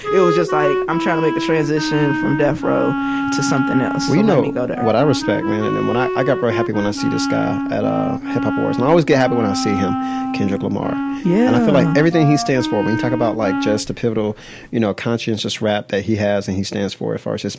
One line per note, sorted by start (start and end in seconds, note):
0.03 0.46 G#4
0.46 0.86 F#4
0.86 1.72 E4
1.73 2.57 D#4
2.57 4.73 C#4
4.73 4.94 B3
4.97 5.19 C#4
5.19 5.40 D#4
5.40 5.58 E4
5.58 6.45 F#4
6.46 6.68 F4
6.70 6.92 D#4
6.93 7.77 C#4
7.77 8.19 C4
8.19 9.05 C#4
9.05 10.78 C4
10.78 11.21 C#4
11.21 11.64 D#4
11.66 12.08 C#4
12.08 12.52 A#3
12.52 13.37 D#4
13.37 13.81 C#4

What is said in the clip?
It was just like I'm trying to make a transition from death row to something else. Well, so you let know me go there. what I respect, man, and then when I, I got real happy when I see this guy at uh, Hip Hop Awards, and I always get happy when I see him, Kendrick Lamar. Yeah and I feel like everything he stands for. When you talk about like just the pivotal, you know, conscientious rap that he has and he stands for as far as his